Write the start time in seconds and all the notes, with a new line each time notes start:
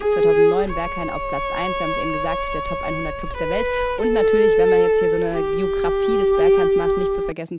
0.00 G#4
0.68 C#5
3.34 B4
3.98 A4
5.32 G4